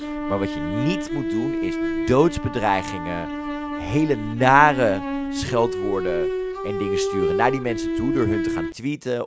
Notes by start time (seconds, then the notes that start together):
0.00 D4
1.09 E4
2.18 D4
4.36 C#4
5.46 F#4
6.54 G4
7.66 E4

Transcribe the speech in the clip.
Maar wat je niet moet doen is doodsbedreigingen, hele nare scheldwoorden en dingen sturen naar die mensen toe door hun te gaan tweeten